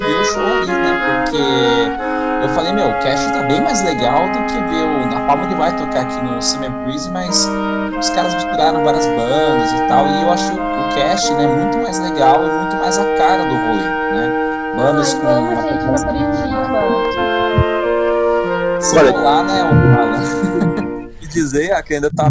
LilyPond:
<<
  \new Staff \with { instrumentName = "flute" } { \time 4/4 \tempo 4 = 91 dis''4 f''4 fis''2 | f''2 dis''2~ | dis''1 | f''2 g''2 |
f''2 g''2~ | g''1~ | g''2 f''8 dis''8 d''4 | c''4 ais'2. | }
  \new Staff \with { instrumentName = "oboe" } { \time 4/4 b'8 ais'8 gis'4 ais'4 gis'4~ | gis'1~ | gis'2. ais'4 | c''4 ais'2. |
c''4 ais'2.~ | ais'1~ | ais'4 c''2~ c''8 ais'8~ | ais'8 a'8 f'2. | }
  \new Staff \with { instrumentName = "clarinet" } { \time 4/4 gis'8 fis'8 f'8 dis'8 cis'4 dis'4 | cis'2 c'2~ | c'2. dis'4~ | dis'4 d'4 dis'2~ |
dis'4 d'4 dis'2~ | dis'1~ | dis'2 f'2~ | f'8 dis'8 d'2. | }
  \new Staff \with { instrumentName = "bassoon" } { \time 4/4 gis4 cis'8 c'8 ais4 c'4 | cis'4 cis4 gis2~ | gis2. g4 | gis4 ais4 dis4 g4 |
gis4 ais4 dis2~ | dis2. dis'4~ | dis'8 d'8 c'8 ais8 a4 ais4 | f4 ais,2. | }
>>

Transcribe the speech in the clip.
ver o show ali, né? Porque eu falei, meu, o Cash tá bem mais legal do que ver o. Na Palma ele vai tocar aqui no Summer Breeze, mas os caras misturaram várias bandas e tal, e eu achei o, o cast, né, muito mais legal e muito mais a cara do rolê, né? Bandas Ai, vamos, gente, pra Curitiba. Se Olha, rolar, né, o Alan. E dizer ah, que ainda tá,